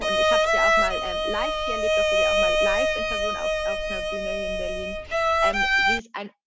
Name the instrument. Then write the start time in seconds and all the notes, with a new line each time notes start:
violin
0.01 D#5
0.46 E5
0.89 D#5
5.10 E5
5.53 G5